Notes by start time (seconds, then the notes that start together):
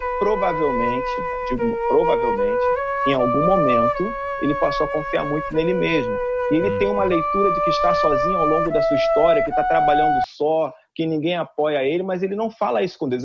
0.00 B4
1.57 A#4
2.36 B4
2.75 C#5
3.17 D5
3.94 C#5
5.53 B4
7.10 D5
8.69 E5
9.49 F#5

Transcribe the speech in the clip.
provavelmente, digo provavelmente, em algum momento ele passou a confiar muito nele mesmo. E ele hum. tem uma leitura de que está sozinho ao longo da sua história, que está trabalhando só, que ninguém apoia ele, mas ele não fala isso com Deus.